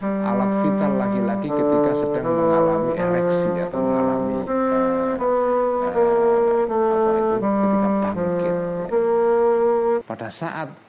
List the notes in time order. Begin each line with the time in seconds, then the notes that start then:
0.01 G3
1.47 D3
2.22 E3
2.96 F3
3.71 C3
4.45 C4
5.18 B3
5.93 A#3
6.68 A3
7.40 G3
8.14 F3
8.90 A#3